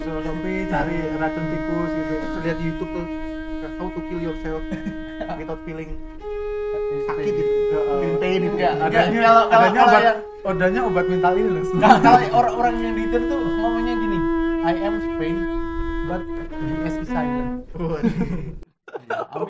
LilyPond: \new Staff \with { instrumentName = "viola" } { \time 4/4 \tempo 4 = 109 dis'1~ | dis'1~ | dis'2.~ dis'16 gis'8.~ | gis'1~ |
gis'2. fis'4~ | fis'2. e'4~ | e'1~ | e'2 dis'4 b4 | }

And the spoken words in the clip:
Shopee cari racun tikus gitu ya Terus lihat di YouTube tuh how to kill yourself without feeling sakit itu. Ya, eh, Feeling pain itu. enggak adanya kalau kalau adanya kalau obat yang odanya obat mental illness kalau kalau orang-orang yang di Twitter tuh ngomongnya gini I am Spain but the S is silent Waduh. I'm